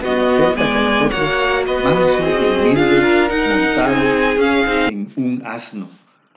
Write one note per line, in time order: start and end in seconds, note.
0.00 0.55 B3
0.00 1.13 B3
0.00 0.56 F#4
0.00 0.56 D#5
0.56 1.11 G#3
0.56 1.09 D5
0.56 1.09 G#5
1.09 1.67 A#3
1.09 2.74 F#4
1.09 1.64 C#5
1.09 1.64 F#5
1.66 2.20 B3
1.66 2.21 B4
1.66 2.74 D#5
2.20 2.74 C4
2.20 3.02 G#4
2.74 3.30 D4
2.74 3.28 F4
2.74 3.29 F5
3.02 3.83 A#4
3.28 4.37 D#4
3.28 3.85 D#4
3.28 3.83 F#5
3.83 4.36 C4
3.83 4.89 G#4
3.83 4.40 G#5
4.36 4.64 C#4
4.36 4.66 C#4
4.36 4.89 F5
4.66 4.89 C4
4.66 4.89 D#4